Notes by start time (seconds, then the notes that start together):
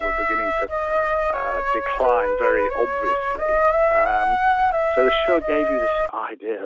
0.00 E5
0.68 D#5
1.33 C#5
2.02 B4
2.69 C#5
3.38 D#5
3.71 E5
4.05 F#5
4.72 E5
5.40 D#5